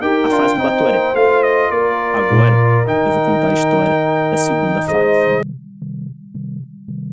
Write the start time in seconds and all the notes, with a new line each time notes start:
0.00 D#4 G4 A#4 G5
0.30 D4 F4
0.57 C4 D#4 C5
0.84 A#3
1.14 A3 F4 F5
1.42 D#5
1.70 A#3 A#4 D5
2.30 A#2
2.85 D#3 D#4 G5
4.86 G#3 C5 D#5